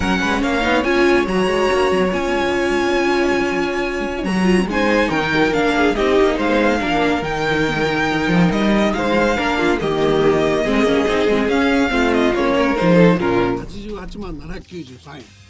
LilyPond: <<
  \new Staff \with { instrumentName = "violin" } { \time 4/4 \tempo 4 = 141 fis''4 f''4 gis''4 ais''4~ | ais''4 gis''2.~ | gis''2 ais''4 gis''4 | g''4 f''4 dis''4 f''4~ |
f''4 g''2. | dis''4 f''2 dis''4~ | dis''2. f''4~ | f''8 dis''8 cis''4 c''4 ais'4 | }
  \new Staff \with { instrumentName = "violin" } { \time 4/4 ais'8 b'8 cis''2.~ | cis''1~ | cis''2. c''4 | ais'4. gis'8 g'4 c''4 |
ais'1~ | ais'4 c''4 ais'8 f'8 g'4~ | g'4 gis'2. | f'4. ais'4 a'8 f'4 | }
  \new Staff \with { instrumentName = "viola" } { \time 4/4 cis'4. dis'8 f'4 fis'4~ | fis'4 f'2.~ | f'2 fis'8 f'8 dis'4~ | dis'4 d'4 dis'2 |
d'4 dis'2.~ | dis'2 d'4 ais4~ | ais4 c'8 cis'8 dis'8 c'8 cis'4 | c'4 cis'4 dis'4 cis'4 | }
  \new Staff \with { instrumentName = "cello" } { \time 4/4 fis8 gis8 ais8 b8 cis'4 fis8 gis8 | ais8 fis8 cis'2.~ | cis'2 fis4 gis4 | dis4 ais4 c'8 ais8 gis4 |
ais4 dis2~ dis8 f8 | g4 gis4 ais4 dis4~ | dis4 gis8 ais8 c'8 gis8 cis'4 | a4 ais4 f4 ais,4 | }
>>